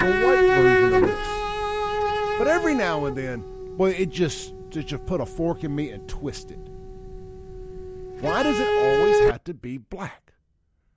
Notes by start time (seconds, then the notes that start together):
0.00 F#4
1.03 G#4
3.10 F#4
8.26 G#4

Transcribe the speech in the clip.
the white version of this. But every now and then, boy, it just, it just put a fork in me and twist it. Why does it always have to be black?